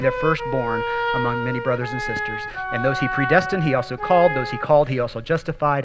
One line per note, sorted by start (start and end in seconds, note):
0.00 0.36 B4
0.38 1.80 A#4
1.80 2.53 G#4
2.53 3.97 F#4
3.97 4.70 G#4